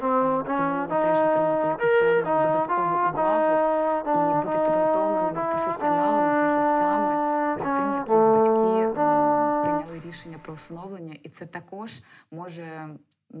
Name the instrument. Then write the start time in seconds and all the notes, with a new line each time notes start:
trombone
0.00 C4
0.45 C#4
0.89 D#4
1.79 A#4
2.24 D#4
2.68 F4
3.16 D#4
4.04 D4
4.46 D#4
5.34 E4
5.80 D4
7.63 C#4
8.06 A3
8.95 D4